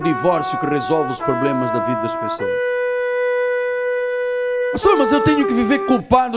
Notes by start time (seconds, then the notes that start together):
0.00 F#4
1.19 E4
2.39 B4
4.81 A4
5.40 G4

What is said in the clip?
divórcio que resolve os problemas da vida das pessoas. Pastor, mas eu tenho que viver culpado